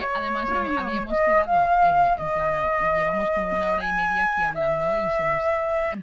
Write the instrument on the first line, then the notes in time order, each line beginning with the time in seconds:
flute
0.00 C#5
1.08 D#5
1.46 F5
2.17 D#5
3.80 G#5
4.54 E5